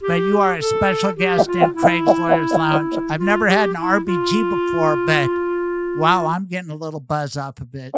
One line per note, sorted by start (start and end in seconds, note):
0.00 0.58 G4
0.58 1.15 A4
1.16 1.45 G4
1.45 1.73 F4
1.73 3.17 E4
3.17 3.45 F4
3.46 3.75 G4
3.77 4.04 E4
4.04 6.34 F4